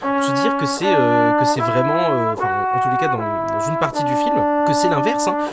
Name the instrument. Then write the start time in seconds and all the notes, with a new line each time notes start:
trombone
0.02 C#4
0.81 D4
1.58 E4
2.39 F#4
3.18 E4
3.93 D4